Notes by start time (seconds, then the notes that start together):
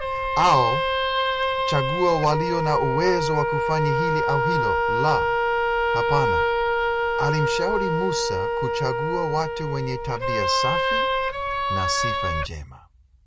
0.00 C5
2.28 A#4
10.20 C5
11.32 C#5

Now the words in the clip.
au chagua walio na uwezo wa kufanya hili au hilo, la, hapana. Alimshauri Musa kuchagua watu wenye tabia safi na sifa njema,